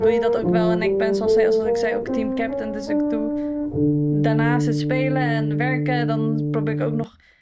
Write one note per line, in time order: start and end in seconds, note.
0.00 0.40 A#3
0.43 0.81 F3
0.81 1.23 G3
1.24 1.64 A3
1.64 2.06 A#3
2.07 2.47 C4
2.47 2.87 C#4
2.87 3.70 D4
3.74 7.04 D3